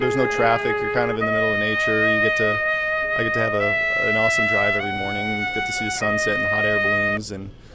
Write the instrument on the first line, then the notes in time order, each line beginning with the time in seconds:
trumpet
0.00 G#4
1.19 D#5
3.59 E5
4.79 F#5
6.00 D#5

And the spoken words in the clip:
there's no traffic. You're kind of in the middle of nature. You get to I get to have a an awesome drive every morning. Get to see the sunset and the hot air balloons and